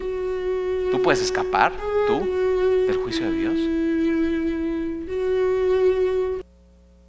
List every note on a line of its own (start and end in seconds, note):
0.00 1.76 F#4
1.78 2.20 G#4
2.20 3.08 F#4
3.09 5.07 E4
5.07 6.40 F#4